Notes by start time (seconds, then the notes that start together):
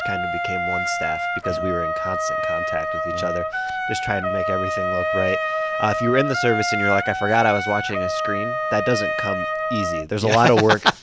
0.00 F5
1.43 D#5
3.52 F#5
4.23 D#5
6.33 F5
7.03 F#5
7.93 D#5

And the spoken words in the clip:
kind of became one staff because we were in constant contact with each other, just trying to make everything look right. Uh, if you were in the service and you're like, I forgot I was watching a screen, that doesn't come easy. There's a lot of work